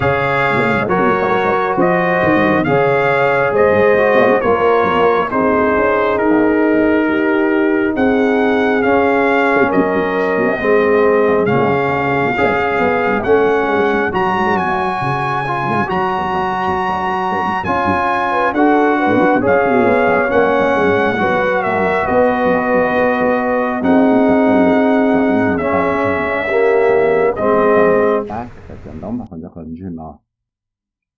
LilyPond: <<
  \new Staff \with { instrumentName = "trumpet" } { \time 4/4 \tempo 4 = 68 f''4 cis''4 dis''4 f''4 | dis''4 cis''4 c''4 ais'4~ | ais'4 fis''4 f''4 dis''4~ | dis''4 f''2 fis''4 |
ais''8 gis''4. ais''2 | gis''4 fis''4 f''4 fis''4~ | fis''8 e''8 dis''2 fis''4~ | fis''4 e''2 dis''4 | }
  \new Staff \with { instrumentName = "horn" } { \time 4/4 cis''4 ais'4 c''4 cis''4 | c''4 ais'4 gis'2 | g'4 gis'2 ais'4 | gis'2 cis''2~ |
cis''1~ | cis''8. b'16 a'8 b'8 cis''2 | b'8 ais'8 b'2 gis'4~ | gis'2 g'4 gis'4 | }
  \new Staff \with { instrumentName = "trombone" } { \time 4/4 gis'4 fis'2 gis'4~ | gis'8 fis'8 f'4 dis'2~ | dis'2 cis'2 | c'4 cis'4 gis'4 cis'4 |
fis'4. f'8 fis'2 | f'4 fis'4 gis'4 cis'4 | fis'2. dis'4~ | dis'4 cis'4 ais4 c'4 | }
  \new Staff \with { instrumentName = "tuba" } { \time 4/4 cis4 fis4 f8 dis8 cis4 | gis4 ais4 c'8 cis'8 dis'4~ | dis'4 c'4 cis'4 fis4 | gis4 cis4 cis'8 b8 a8 gis8 |
fis4 cis4 fis2 | cis'4 d'4 cis'8 b8 ais8 gis8 | fis4 b2 c'4~ | c'4 cis'2 gis4 | }
>>